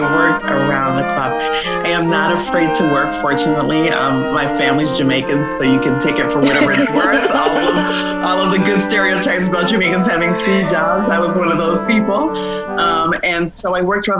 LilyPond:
<<
  \new Staff \with { instrumentName = "flute" } { \time 4/4 \tempo 4 = 147 ais'4 dis''4 f''4 g''4 | gis''4 ais''4 g''4 f''4~ | f''4 dis''4.~ dis''16 f''4 c''16~ | c''16 ais'8 c''4 ais'4 d''4 e''16~ |
e''4~ e''16 f''4. d''4~ d''16~ | d''4 b'2 a'4 | b'4 c''4 d''4 b'4~ | b'4 a'2 g'4 | }
  \new Staff \with { instrumentName = "oboe" } { \time 4/4 f'4 ais'4 c''8 d''8 dis''4 | d''8 c''8 ais'4 c''2 | ais'1~ | ais'8. a'4 f'2 ais'16~ |
ais'8. a'2.~ a'16~ | a'4 g'2 a'4 | e'2 d'2 | e'2 d'2 | }
  \new Staff \with { instrumentName = "clarinet" } { \time 4/4 d'4 dis'4 gis4 ais8 ais'8 | gis'4 g'8 f'8 dis'2 | d'4 ais4~ ais16 c'8 d'4 c'16~ | c'16 d'8 dis'4 d'2~ d'16~ |
d'8. cis'4 d'2~ d'16~ | d'2.~ d'8 c'8 | b4 a2 g4~ | g2 fis4 b4 | }
  \new Staff \with { instrumentName = "bassoon" } { \time 4/4 gis4 g4 f4 dis4 | f4 g4 c'8 ais8 gis4 | ais4 dis4.~ dis16 d8 dis8 f16~ | f4.~ f16 ais,4 ais4 a16~ |
a16 g8 a4 d4~ d16 fis4~ | fis4 g2 fis4 | gis4 a4 fis4 g8 fis8 | e8 d8 c4 d4 g,4 | }
>>